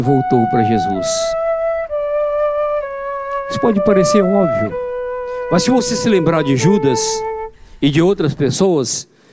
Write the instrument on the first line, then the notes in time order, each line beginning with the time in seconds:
flute
0.00 F#5
0.94 E5
1.88 D5
2.80 C#5
3.75 D5
4.21 E5
4.69 B4
6.58 A4